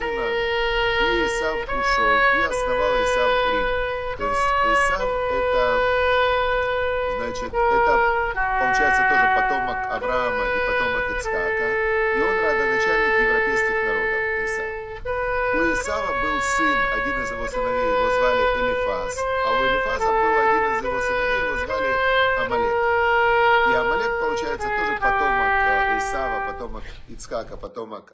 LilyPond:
\new Staff \with { instrumentName = "oboe" } { \time 4/4 \tempo 4 = 72 ais'2 cis''4 b'4~ | b'4 cis''4 b'2~ | b'4 ais'4 fis'2 | b'4. a'2~ a'8~ |
a'2 b'4 cis''4~ | cis''4 b'2 c''4 | a'4 b'4 c''4 ais'4~ | ais'4. gis'8 g'2 | }